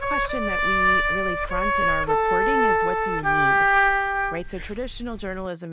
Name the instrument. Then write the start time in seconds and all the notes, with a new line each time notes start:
oboe
0.00 C#5
0.28 D5
1.49 C#5
2.07 A4
3.23 G4